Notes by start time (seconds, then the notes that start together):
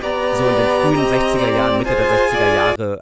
0.00 B3 G4 D5 A#5
0.95 C4 D#5
1.37 D5
1.84 F4 G#4 C5 G#5
2.33 D5